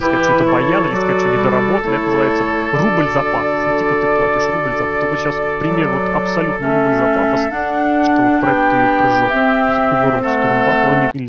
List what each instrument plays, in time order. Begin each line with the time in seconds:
0.00 bassoon E3, clarinet E4, oboe G4, flute B4
0.46 oboe A4, flute C#5
0.90 bassoon F#3, clarinet F#4, flute D5
1.34 bassoon G3
1.82 bassoon A3, clarinet E4, flute C#5
2.72 bassoon D3, clarinet F#4, flute D5
5.68 bassoon F#3
6.59 bassoon A3, clarinet C#4, flute E5
7.49 clarinet D4, bassoon D4, flute F#5
8.41 bassoon B3, oboe G4, flute G5
9.29 clarinet C4, bassoon C4, flute E5
10.22 clarinet A3, oboe A4, flute F#5